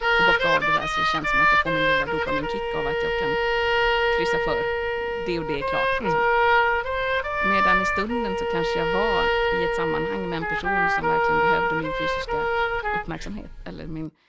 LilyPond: \new Staff \with { instrumentName = "oboe" } { \time 4/4 \tempo 4 = 147 ais'4 c''8 d''8 dis''4 d''4 | c''4 ais'8 c''8 ais'2~ | ais'1~ | ais'4.~ ais'16 c''4 ais'4~ ais'16~ |
ais'8. c''4 d''2 ais'16~ | ais'1~ | ais'4. gis'8 g'4 ais'4~ | ais'4 c''4 ais'4. gis'8 | }